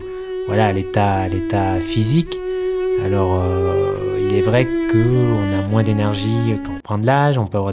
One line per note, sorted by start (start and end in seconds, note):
0.00 1.12 F#4
1.14 2.26 E4
2.26 3.39 F#4
3.39 3.96 G4
3.97 4.53 F#4
4.55 5.12 E4
5.12 5.69 D4
5.69 6.80 C#4